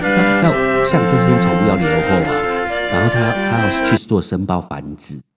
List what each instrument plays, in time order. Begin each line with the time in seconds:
0.00 cello G3 D4, clarinet B4, trumpet F5
0.44 cello C3 C4, clarinet G4, trumpet E5
0.90 cello F3, clarinet A4, trumpet F5
1.79 cello A#3 D4, clarinet A#4
1.99 cello C4 D#4
2.25 cello D4 F4, clarinet A4
2.44 cello C4
2.66 cello A#3, clarinet D5
2.90 cello A3
3.13 cello A#3, trumpet G5
3.33 cello G3
3.55 cello C4 E4, clarinet C5
3.81 clarinet A#4